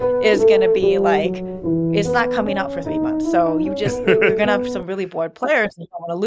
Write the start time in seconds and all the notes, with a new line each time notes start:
0.00 B3
0.38 A3
0.81 G3
1.22 F#3
1.63 E3
2.04 B3
2.44 C#4
2.85 D#4
3.24 E4
3.44 D#4
3.64 C#4
3.85 B3
4.04 A3
4.43 B3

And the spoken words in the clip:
is going to be like it's not coming out for three months. So you just you're gonna have some really bored players and you don't want to